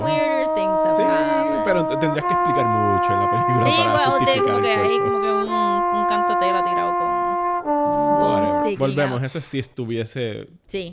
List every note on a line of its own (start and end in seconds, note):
0.00 2.18 D#4
2.19 4.36 F4
4.36 5.45 G4
5.46 7.64 F4
7.64 8.73 D4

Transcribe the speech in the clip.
weirder things have Sí, happened. pero tendrías que explicar mucho en la película Sí, para well, de- justificar como el que hay cuerpo. como que un, un canto de tela tirado con Volvemos, out. eso es si estuviese Sí.